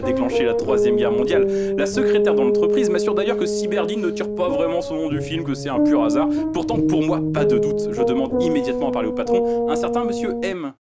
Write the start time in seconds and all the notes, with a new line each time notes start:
0.02 C4
0.31 A#3
0.65 G#3
1.30 G3
1.93 G#3
4.47 C#4
5.10 C#3
5.74 D4
6.36 D#4
6.73 D#3
7.35 G#3
7.96 A#3
8.31 B3
9.26 A#3